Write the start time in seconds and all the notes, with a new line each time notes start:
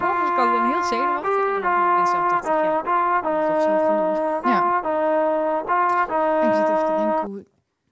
0.00 F4
1.23 G4
1.62 F4
2.44 D#4
2.85 F4
3.23 D#4
4.43 F4
4.83 D#4
5.68 F4
6.08 D#4